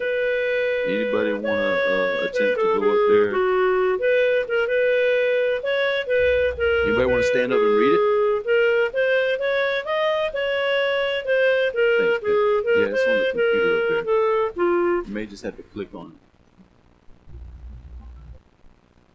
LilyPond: \new Staff \with { instrumentName = "clarinet" } { \time 4/4 \tempo 4 = 128 b'2. cis''4~ | cis''4 b'8 a'8 gis'4 fis'4~ | fis'8 b'4 ais'8 b'2 | cis''4 b'4 ais'4 b'4 |
gis'2 ais'4 c''4 | cis''4 dis''4 cis''2 | c''4 ais'4 gis'4 ais'8 c''8~ | c''8 ais'4. a'4 f'4 | }